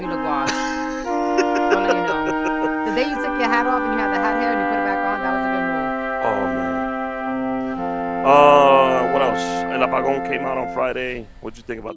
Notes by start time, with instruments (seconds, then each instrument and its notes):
0.00 bassoon C4, clarinet D#4, oboe C5, flute G#5
1.03 bassoon D4, clarinet F4, oboe A#4, flute F5
2.06 bassoon D#4, clarinet D#4, flute G5
3.10 bassoon B3, clarinet D4, oboe G4
4.12 flute F5
5.16 bassoon C4, clarinet C4, flute E5
7.24 bassoon C3
7.76 bassoon F3, oboe A4, flute F5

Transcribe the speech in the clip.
you look washed. I'll let you know. The day you took your hat off and you had the hat hair and you put it back on, that was a good move. Oh man. Uh, what else? El Apagón came out on Friday. What'd you think about